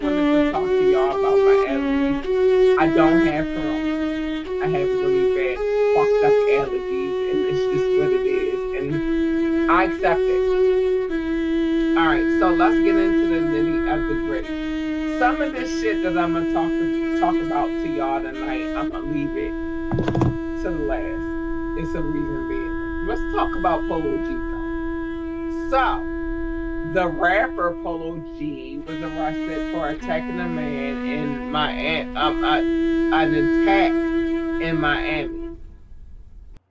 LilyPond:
\new Staff \with { instrumentName = "viola" } { \time 4/4 \tempo 4 = 54 d'8 fis'8 g'8 cis'8 fis'8 e'8 dis'4 | fis'4 gis'4 fis'2 | e'4 fis'4 e'2~ | e'4 dis'4 e'2~ |
e'8 dis'8 e'2.~ | e'1~ | e'2 dis'4 b4~ | b4 e'2. | }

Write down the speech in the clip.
wanted to talk to y'all about my allergies. I don't have corona. I have really bad fucked up allergies, and it's just what it is. And I accept it. All right, so let's get into the nitty of the gritty. Some of this shit that I'm gonna talk to talk about to y'all tonight, I'm gonna leave it to the last. It's a reason being it. Let's talk about Polo G though. So the rapper Polo G was arrested for attacking a man in my um uh, an attack in Miami.